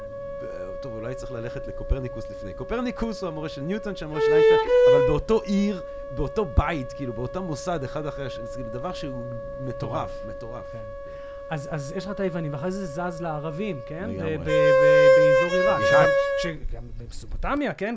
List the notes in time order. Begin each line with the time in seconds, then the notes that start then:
0.00 C#5
4.13 A4
4.67 B4
5.18 C#5
14.48 C5
15.48 C#5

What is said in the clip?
טוב, אולי צריך ללכת לקופרניקוס לפני. קופרניקוס הוא המורה של ניוטון, שהוא המורה של איינשטיין, אבל באותו עיר, באותו בית, כאילו, באותו מוסד, אחד אחרי השני, זה כאילו דבר שהוא מטורף, מטורף. כן. אז, אז יש לך את היוונים, ואחרי זה זז לערבים, כן? לגמרי. באזור עיראק. עיראק. שגם, במסופוטמיה, כן?